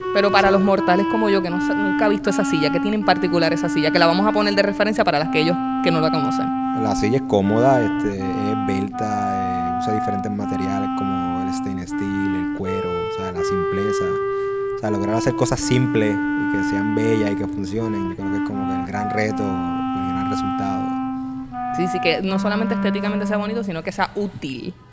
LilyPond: \new Staff \with { instrumentName = "clarinet" } { \time 4/4 \tempo 4 = 81 fis'4 e'4 d'4 cis'4 | d'2. c'4~ | c'2 d'4 c'4 | b2 c'2 |
d'4 a'4 g'2 | e'4 d'2. | e'8 d'8 c'8 b8 c'2~ | c'4 b4 g2 | }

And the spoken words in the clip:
Pero para los mortales como yo, que no, nunca he visto esa silla, ¿qué tiene en particular esa silla? Que la vamos a poner de referencia para aquellos que no la conocen. La silla es cómoda, este, es belta, eh, usa diferentes materiales como el stainless steel, el cuero, o sea, la simpleza. O sea, lograr hacer cosas simples y que sean bellas y que funcionen, yo creo que es como que el gran reto o el gran resultado, Sí, sí, que no solamente estéticamente sea bonito, sino que sea útil.